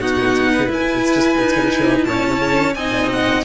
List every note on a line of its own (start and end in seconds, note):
0.00 0.67 B3
0.00 0.68 D#4
0.00 0.51 F#4
0.00 0.69 F#5
0.51 2.06 B4
0.67 2.74 E4
0.67 1.36 E4
0.67 2.04 G#5
1.38 2.07 D#4
2.04 2.75 C#4
2.04 2.76 C#5
2.04 2.73 A5
2.74 3.43 C4
2.74 3.43 D#4
2.74 3.43 D#5
2.74 3.09 G#5
3.12 3.43 F#5